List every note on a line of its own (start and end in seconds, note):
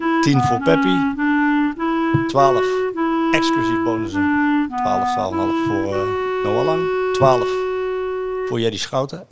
0.00 0.29 E4
0.30 0.59 B3
0.59 1.15 C#4
1.15 1.74 D4
1.76 2.34 E4
2.34 2.93 F#4
2.93 4.10 E4
4.10 4.68 D4
4.68 5.27 B3
5.29 5.88 E4
5.89 8.53 F#4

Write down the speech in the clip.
10 voor Peppi. 12 exclusief bonussen. 12, 12,5 voor Noah Lang. 12 voor Jerry Schouten.